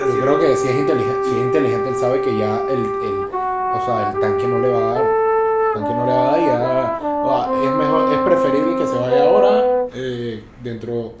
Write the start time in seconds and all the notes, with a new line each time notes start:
0.00 G4
3.32 F#4
4.14 G4
4.95 A4
5.77 D4
6.61 E4
7.01 D4
7.45 C4
9.06 B3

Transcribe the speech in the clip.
de Yo decir. creo que si es inteligente, si es inteligente él sabe que ya el, el, o sea, el tanque no le va a dar. El tanque no le va a dar y ya, o sea, es mejor, es preferible que se vaya ahora eh, dentro,